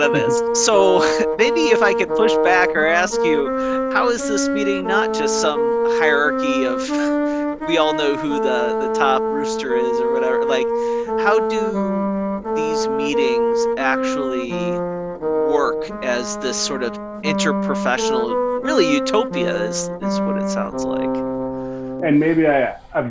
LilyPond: \new Staff \with { instrumentName = "bassoon" } { \time 4/4 \tempo 4 = 87 ais4 dis4 ais4 dis4 | gis8 ais8 c'4 cis'4 a4 | ais4 c'4 d'4 dis'4 | a2 ais2 |
a4 g4 a4 ais4 | c'4 f4 dis4 gis4~ | gis4 g4 a8 b8 c'4 | f4 g4 c2 | }